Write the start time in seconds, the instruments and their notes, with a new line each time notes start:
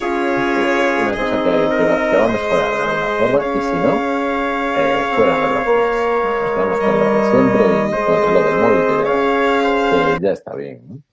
0.00 bassoon C#4, horn F4, trumpet G#4, violin C#5
1.12 bassoon C4, horn D#4, violin D#5
1.70 trumpet A#4
2.27 bassoon G#3, horn G#4, trumpet C5
3.38 bassoon C#4, trumpet C#5, violin F5
5.09 bassoon C4
5.65 bassoon A#3, horn A#4
6.22 bassoon G#3
6.79 bassoon G3, violin D#5
7.92 bassoon G#3, horn G#4, trumpet C5
8.48 bassoon C4
9.04 bassoon C#4, trumpet C#5, violin F5
9.63 trumpet C5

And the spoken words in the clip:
una cosa que, va, que va a mejorar de alguna forma y si no, eh, fuera relojes. Nos quedamos con los de siempre y con el reloj del móvil que ya, que ya está bien.